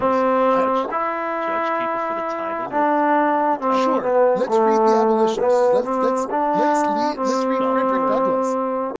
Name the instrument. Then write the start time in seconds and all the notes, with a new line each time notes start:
trombone
0.00 C4
0.91 E4
2.70 D4
3.60 C4
4.01 B3
4.48 A3
5.39 B3
5.84 C4
6.30 D4
7.15 C4